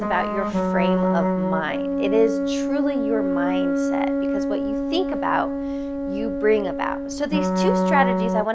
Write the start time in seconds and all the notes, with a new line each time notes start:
0.00 G#3
0.52 F#3
1.64 C#4
7.31 F#3